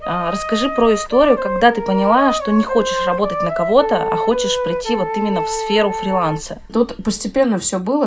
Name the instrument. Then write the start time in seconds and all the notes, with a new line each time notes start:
flute
0.00 D#5
1.10 D5
1.36 C5
1.64 A#4
2.15 D#5
2.40 C#5
2.67 C5
3.22 D5
3.48 E5
3.78 A4
4.30 B4
4.84 A4